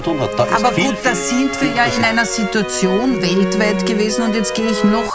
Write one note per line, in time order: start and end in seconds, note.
0.00 1.04 G#3
0.00 2.03 G#4
0.00 1.03 C5
0.00 1.03 D#5
1.03 1.80 C#4
1.03 2.56 C#5
1.03 2.05 F5
1.80 2.05 B3
2.05 2.57 A#3
2.05 4.58 F#4
2.05 2.30 F#5
2.30 2.55 F5
2.56 3.08 B3
2.56 3.07 B4
2.56 3.04 D#5
3.04 4.07 F#3
3.04 4.06 A#4
3.04 4.06 C#5
4.06 4.33 B3
4.06 5.08 B4
4.06 4.59 D#5
4.35 4.59 A#3
4.58 5.10 G#3
4.58 5.09 G#4
4.58 5.10 E5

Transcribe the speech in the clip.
tun hat. Da aber viel, gut, da sind wir ja in einer Situation weltweit gewesen und jetzt gehe ich noch